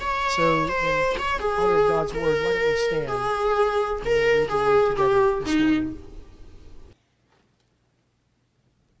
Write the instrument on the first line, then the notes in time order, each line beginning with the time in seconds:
viola
0.00 C#5
0.68 C5
1.19 C#5
1.39 G#4
2.13 A#4
3.07 G#4
4.05 A#4
4.48 G#4
4.96 G4
5.45 D#4